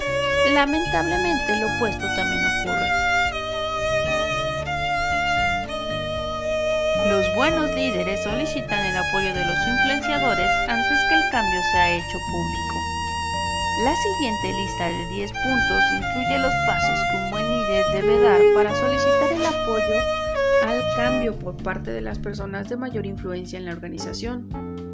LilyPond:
\new Staff \with { instrumentName = "violin" } { \time 4/4 \tempo 4 = 90 cis''4 gis''2 fis''4 | f''4 dis''2 f''4~ | f''8 dis''2.~ dis''8~ | dis''4 gis''4 g''4 f''4 |
g''4 a''4 ais''2~ | ais''2. g''4 | f''2 dis''4 gis'4 | cis''4 dis''4. cis''8 dis''4 | }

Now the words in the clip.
Lamentablemente lo opuesto también ocurre. Los buenos líderes solicitan el apoyo de los influenciadores antes que el cambio sea hecho público. La siguiente lista de 10 puntos incluye los pasos que un buen líder debe dar para solicitar el apoyo al cambio por parte de las personas de mayor influencia en la organización.